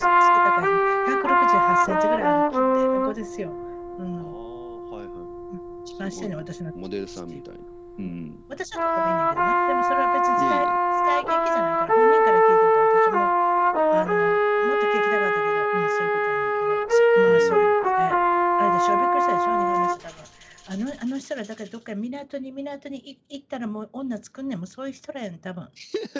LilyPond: \new Staff \with { instrumentName = "trombone" } { \time 4/4 \tempo 4 = 96 f'4 g'4 f'4 dis'8 d'8 | c'4 f'2.~ | f'1~ | f'2 e'4 f'4~ |
f'2 e'4 a'4~ | a'4 f'4 dis'8 gis'4.~ | gis'2. ais'4 | gis'8 fis'8 f'2. | }